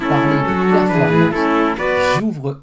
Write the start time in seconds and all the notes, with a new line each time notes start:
0.00 A3 C#4 E4 A4
0.23 G#3
0.45 F#3 F#4
0.67 D4
0.88 E3 G#4 B4
1.12 E4
1.31 A3 C#4 E4 A4
1.77 B3 F#4 B4 D5